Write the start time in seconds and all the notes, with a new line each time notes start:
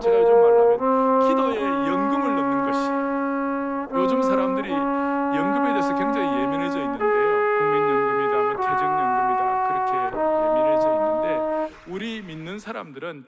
0.00 A#3
0.77 C4
1.56 C#4
3.89 C4
4.66 C#4
7.00 G#4
8.57 F#4
10.15 D#4